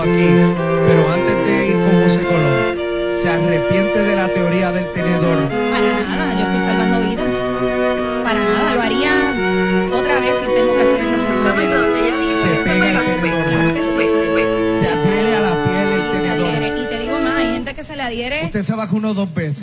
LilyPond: <<
  \new Staff \with { instrumentName = "violin" } { \time 4/4 \tempo 4 = 109 c''1 | f''4 d''2.~ | d''4 dis''4 f''4 fis''4~ | fis''4 dis''2 e''4 |
fis''2 dis''4 b'4 | e''2 fis''2 | gis''4 cis''2 fis''4~ | fis''2. e''4 | }
  \new Staff \with { instrumentName = "violin" } { \time 4/4 a'4 g'8 a'8 ais'4 a'4 | c''4 ais'2.~ | ais'4 fis'4 gis'4 ais'4~ | ais'4 fis'2 gis'4 |
fis'4 ais'4 b'4 fis'4 | e'8 fis'8 gis'4 cis''4 b'4~ | b'4 a'2.~ | a'1 | }
  \new Staff \with { instrumentName = "viola" } { \time 4/4 f'4 g'4 f'8 e'8 f'4~ | f'1~ | f'4 dis'8 cis'8 b4 cis'4~ | cis'4 b2. |
cis'4 fis'2 dis'8 cis'8 | b4 e'2 dis'4 | e'2. d'4~ | d'2. e'4 | }
  \new Staff \with { instrumentName = "cello" } { \time 4/4 f4 e4 c4 f4 | a4 ais2.~ | ais4 b8 ais8 gis4 fis4~ | fis4 b,4 b8 ais8 gis4 |
ais4 fis4 b4. a8 | gis4 cis'8 b8 a4 b4 | e4 a4 a,4 d4~ | d2 d'4 cis'4 | }
>>